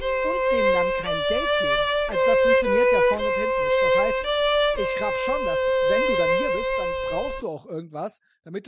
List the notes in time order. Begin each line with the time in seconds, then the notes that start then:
0.00 C5
1.04 D5
2.12 C5
2.63 B4
3.18 C5
4.23 D5
4.75 C5